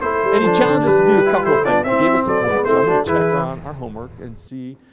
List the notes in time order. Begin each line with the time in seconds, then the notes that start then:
0.00 A3 E4 A4 C5
0.23 G3
0.41 F3 D4
0.65 D3
0.80 G3 G4 B4
1.24 E4
1.35 F4
1.44 A3 E4 C5
1.64 B3 D4 F4 D5
1.83 C4 E4 E5
2.26 F#3 A4 D5
2.45 G#3 B3 B4
2.64 A3 C4 E4 C5
2.86 D4 F#4
3.03 E3 E4 G#4 B4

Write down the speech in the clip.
And he challenged us to do a couple of things. He gave us some homework. So I'm going to check on our homework and see